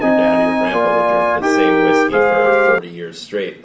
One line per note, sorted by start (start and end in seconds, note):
0.00 0.71 C4
0.00 0.71 D#4
0.00 0.70 D#5
0.00 1.40 G#5
0.71 1.40 A#3
0.71 1.41 F4
0.71 1.41 D5
1.40 2.09 D#4
1.40 2.11 G4
1.40 2.10 A#4
1.40 2.11 G5
2.10 2.78 G#3
2.10 2.43 G#4
2.10 2.78 C5
2.10 2.78 F5
2.43 2.78 G4